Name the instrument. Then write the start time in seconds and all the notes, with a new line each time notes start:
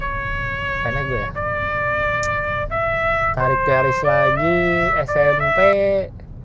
trumpet
0.00 C#5
1.35 D5
2.70 E5
3.39 C5
4.04 D5
4.36 E5
5.07 D5
5.40 E5